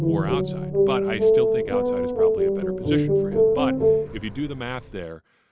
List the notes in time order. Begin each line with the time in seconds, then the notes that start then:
0.00 E3
0.28 F#3
0.72 G3
1.19 A3
1.69 B3
2.16 A3
2.36 G3
2.60 F#3
2.85 D3
3.07 G3
3.34 A3
3.55 C4
3.80 A3